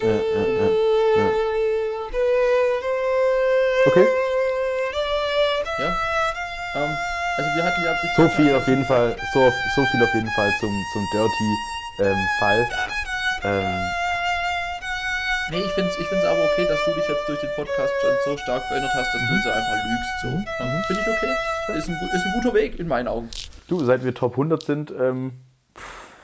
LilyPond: \new Staff \with { instrumentName = "violin" } { \time 4/4 \tempo 4 = 85 a'2. b'4 | c''2. d''4 | e''4 f''2.~ | f''4 g''4. gis''8 ais''4~ |
ais''4 gis''4 fis''16 gis''16 fis''8 f''4~ | f''4 fis''4 d''2~ | d''4 cis''4 fis''2~ | fis''4 e''2 fis''4 | }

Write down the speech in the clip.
Ja? Ja, ja. Okay. Ja. Ähm, also wir hatten ja so viel auf jeden Fall, so, so viel auf jeden Fall zum, zum Dirty-Fall. Ähm, ja. Ähm, Nee, ich finde es ich find's aber okay, dass du dich jetzt durch den Podcast schon so stark verändert hast, dass mhm. du jetzt einfach lügst. So. Mhm. mhm. Finde ich okay. Ja. Ist, ein, ist ein guter Weg in meinen Augen. Du, seit wir Top 100 sind, ähm,